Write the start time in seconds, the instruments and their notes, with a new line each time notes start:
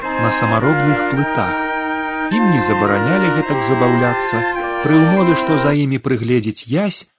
0.00 cello C4, saxophone D#4, trumpet C5 G#5
0.58 cello D4, saxophone F4, trumpet A#4 F5
1.15 cello D#4, saxophone D#4, trumpet G5
2.30 saxophone F4, trumpet C5 A5
2.86 cello D4, trumpet A#4 A#5
3.41 cello E4, saxophone G4, trumpet C5
4.02 cello F4, trumpet A5
4.28 saxophone F4
4.54 trumpet G5
4.61 cello A#3, trumpet D5
4.86 saxophone E4
5.02 saxophone D4
5.16 cello C4, saxophone E4, trumpet C5
5.45 trumpet A#4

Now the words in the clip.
на самаробных плытах ім не забаранялі гэтак забаўляцца пры ўмове што за імі прыгледзець язь